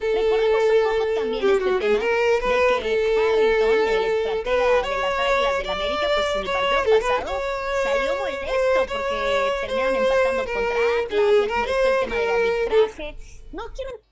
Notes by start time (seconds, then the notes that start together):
0.00 A4
1.40 G4
1.60 F#4
1.81 G#4
2.00 A#4
2.40 B4
2.83 A4
4.44 B4
4.83 C#5
5.63 D5
6.45 C#5
6.85 A4
7.01 B4
7.26 C#5
8.47 C5
8.87 C#5
9.67 C5
10.46 A#4
11.10 G#4
11.48 A#4
11.66 C5
12.08 A#4
12.70 A4